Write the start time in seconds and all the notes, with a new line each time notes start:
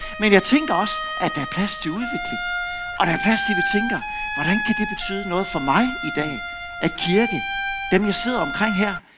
0.00 D#5
1.99 F5
3.02 G5
4.00 G#5
5.00 F5
6.99 G5
8.01 F5